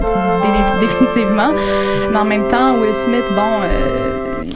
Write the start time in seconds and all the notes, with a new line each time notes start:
0.00 A3 A4 C5 F5
0.38 G3 G5
0.76 F3 D5
1.48 G3 G4 B4
2.23 C3 C5 E5
3.71 C4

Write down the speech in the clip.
dé- définitivement. Mais en même temps, Will Smith, bon, euh,